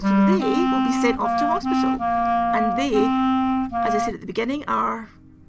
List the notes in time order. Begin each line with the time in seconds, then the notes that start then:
0.01 G3
0.38 C4
1.20 A#3
1.62 C4
1.98 A#3
2.91 C4
3.70 A#3